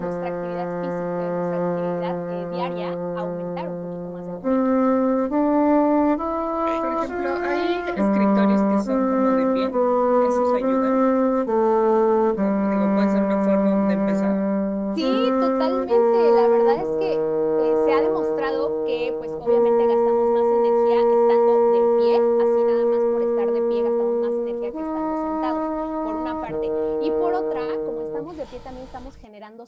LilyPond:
\new Staff \with { instrumentName = "bassoon" } { \time 4/4 \tempo 4 = 68 f1~ | f4 c'4 d'4 e'4 | f'4 g4 c'4 b4 | c'4 a4 g2~ |
g4 c'4 ais4 dis4~ | dis2 ais2~ | ais1 | dis'2 dis2 | }